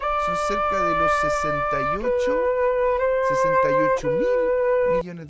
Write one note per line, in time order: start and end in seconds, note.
0.00 1.98 D5
2.02 2.99 B4
2.99 3.99 C5
4.03 5.01 B4